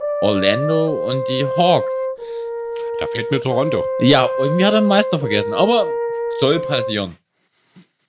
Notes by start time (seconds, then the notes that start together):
0.00 D5
0.87 C5
2.18 A#4
3.47 C5
5.20 A#4
6.51 C5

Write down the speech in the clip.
Orlando und die Hawks. Da fehlt mir Toronto. Ja, irgendwie hat er einen Meister vergessen, aber soll passieren.